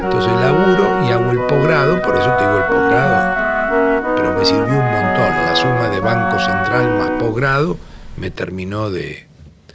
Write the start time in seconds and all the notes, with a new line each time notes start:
0.00 F#3 F#4 A#4 F#5
1.35 B2 B4 D#5
1.99 B3 F#4
2.35 E5
2.67 A#3 C#4 F#5
3.01 F#3 A#3
3.34 G#3 B3 E5
3.68 A#3 C#4
4.00 B3 D#4 D#5
4.33 A#3 C#4
4.67 G#3 B3 G#4
5.00 F#3
5.34 E3 C#5
5.99 F#3 A#3 F#4
6.68 B2 D#4 B4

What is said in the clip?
Entonces laburo y hago el posgrado, por eso te digo el posgrado. Pero me sirvió un montón. La suma de Banco Central más posgrado me terminó de,